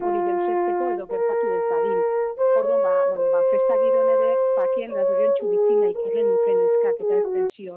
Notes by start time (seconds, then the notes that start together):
0.00 F4
1.09 A#4
2.37 C5
2.62 C#5
3.16 C5
4.88 C#5
5.39 G#4
5.94 A#4
6.99 G#4
7.24 F#4